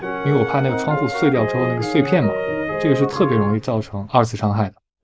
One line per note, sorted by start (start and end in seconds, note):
0.00 0.22 F#3
0.00 0.67 C#4
0.00 0.90 A#4
0.00 0.89 F#5
0.23 0.45 G#3
0.45 0.67 A#3
0.67 0.89 C4
0.67 0.87 D#4
0.87 1.34 C#4
0.87 1.10 F4
0.87 1.11 G#4
0.87 1.34 F5
1.11 1.34 F#4
1.11 1.33 A#4
1.33 1.57 F#3
1.33 2.21 G#4
1.33 1.78 C5
1.33 1.78 D#5
1.57 1.78 F3
1.78 2.00 D#3
1.78 2.70 C#5
1.78 2.02 F5
2.00 2.22 C#3
2.00 2.21 F#5
2.21 2.45 F#3
2.21 2.66 A#4
2.21 3.10 D#5
2.47 2.69 D#3
2.67 3.13 G#3
2.67 3.00 G#4
2.67 3.14 C5
3.00 3.11 F#4
3.10 3.57 C#3
3.10 3.58 F4
3.10 3.58 G#4
3.10 3.55 C#5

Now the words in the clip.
因为我怕那个窗户碎掉之后那个碎片嘛。这个是特别容易造成二次伤害的。